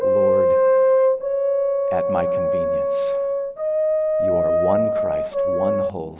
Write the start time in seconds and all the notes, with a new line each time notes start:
0.00 C5
1.20 C#5
3.56 D#5
5.32 C#5